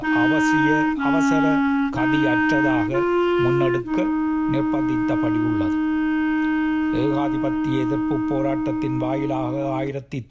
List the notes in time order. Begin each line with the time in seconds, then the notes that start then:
0.02 D#4
0.96 C#4
1.94 D#4
2.90 F4
3.83 D#4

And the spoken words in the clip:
அவசிய அவசர கதியற்றதாக முன்னெடுக்க நிர்பந்தித்தபடி உள்ளது. ஏகாதிபத்திய எதிர்ப்பு போராட்டத்தின் வாயிலாக ஆயிரத்தி